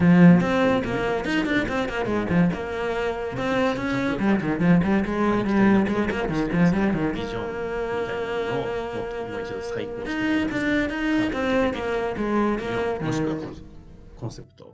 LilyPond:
\new Staff \with { instrumentName = "cello" } { \time 4/4 \tempo 4 = 143 f4 c'4 ais4 dis'8 d'8 | c'8 ais8 gis8 f8 ais2 | c'4 cis'4 g8 dis8 f8 g8 | gis4 g4 gis8 ais8 dis8 f8 |
g8 dis8 ais2.~ | ais1 | dis'4 d'4 dis'4 c'4 | ais4 gis4 ais4 dis4 | }